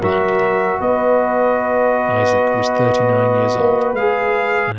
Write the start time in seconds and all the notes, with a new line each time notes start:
0.00 F#3 F#4 A#4 E5
0.80 B3 B4 D#5
3.57 A#3
3.93 G#3 G#4 F5